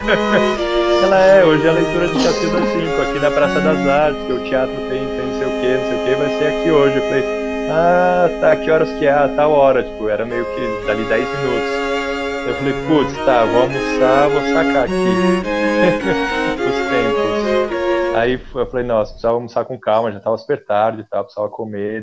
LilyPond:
<<
  \new Staff \with { instrumentName = "violin" } { \time 4/4 \tempo 4 = 105 dis''4 d''4 dis''2~ | dis''4 f''8 fis''16 f''16 fis''8 f''8 dis''4~ | dis''1~ | dis''1~ |
dis''2. f''4~ | f''2. dis''4 | gis''8 fis''8 f''4 ais''4 gis''4 | fis''4 f''4 dis''4 cis''4 | }
  \new Staff \with { instrumentName = "violin" } { \time 4/4 b'4 ais'2. | c''4 cis''2 gis'4~ | gis'1~ | gis'1~ |
gis'2 c''4 cis''4~ | cis''2~ cis''8 b'8 ais'4 | gis'2 cis''4 c''4 | ais'4 gis'8 cis''4 c''8 ais'4 | }
  \new Staff \with { instrumentName = "viola" } { \time 4/4 gis'8 fis'8 f'4 g'2 | gis'2 cis'4 c'4~ | c'1~ | c'1~ |
c'2 gis'2~ | gis'2. fis'8 f'8 | dis'4 cis'4 fis'8 f'8 dis'4 | cis'8 dis'8 f'16 fis'16 gis'4 fis'8 f'4 | }
  \new Staff \with { instrumentName = "cello" } { \time 4/4 gis4 ais4 dis2 | gis4 cis'4 fis4 gis4~ | gis1~ | gis1~ |
gis2. cis'4~ | cis'2 cis4 dis'8 cis'8 | c'4 cis'4 fis4 gis4 | ais8 c'8 cis'4 gis4 ais4 | }
>>